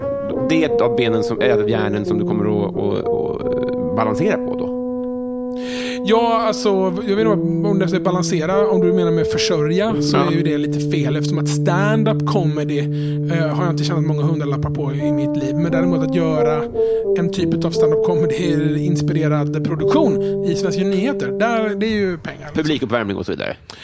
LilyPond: \new Staff \with { instrumentName = "tuba" } { \time 4/4 \tempo 4 = 88 cis'8 c'8 ais4 gis8 fis8 f4 | fis8 ais8 b2.~ | b2~ b8 e4.~ | e8 a2 d4.~ |
d1~ | d2 d'4 c'4 | ais8 a8 g8 e8 a4 d4~ | d4 g2. | }